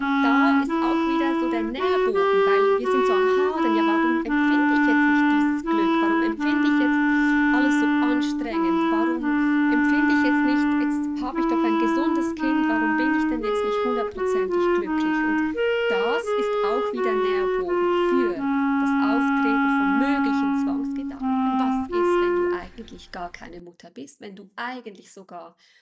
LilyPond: \new Staff \with { instrumentName = "clarinet" } { \time 4/4 \tempo 4 = 85 cis'4 e'4. fis'8 g'4 | fis'4 e'4 d'2 | e'4 d'2. | e'4 d'2. |
e'4. dis'4. gis'4 | fis'8 f'8 dis'4 ais'4 gis'4 | fis'4 f'4 cis'2~ | cis'2 c'4 f'4 | }